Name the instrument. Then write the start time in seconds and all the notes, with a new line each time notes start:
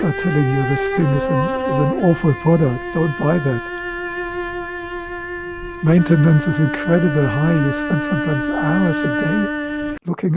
cello
0.00 G4
1.00 C4
1.99 F4
5.96 D4